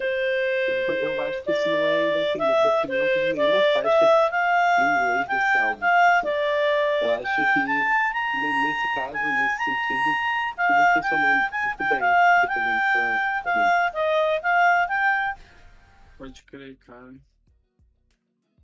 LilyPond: \new Staff \with { instrumentName = "clarinet" } { \time 4/4 \tempo 4 = 125 c''2. d''4~ | d''4 e''4 c''4 d''4 | e''4 f''2 g''4 | f''4 d''2 g''4 |
a''4 ais''2 gis''4 | ais''2 f''4 g''4 | gis''8 g''8 f''4 g''2 | f''4 dis''4 f''4 g''4 | }